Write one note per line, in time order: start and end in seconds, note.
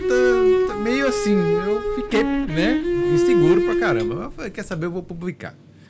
0.00 0.68 F#4
0.68 2.10 G#4
2.11 2.46 C#4
2.49 2.82 D#4
2.82 4.24 F4